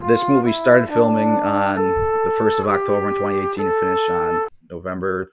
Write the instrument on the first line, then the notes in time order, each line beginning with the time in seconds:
trombone
0.00 F4
0.44 E4
0.89 D4
1.75 A4
2.67 G4
3.57 A4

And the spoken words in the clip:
This movie started filming on the first of October in 2018 and finished on November